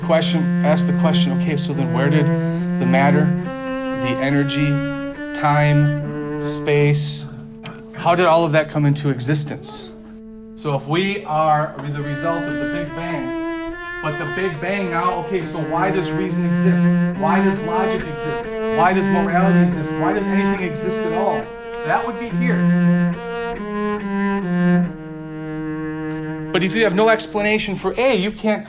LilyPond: \new Staff \with { instrumentName = "cello" } { \time 4/4 \tempo 4 = 70 f2 e4 f4 | c'4 cis'4 d'4 d4 | a1~ | a2 d'4 e'4 |
f'4 ais4 dis4 f4 | g8 a8 ais8 a8 g8 f8 dis8 g8 | a4 ais4 f4 ais8 gis8 | g8 f8 dis2. | }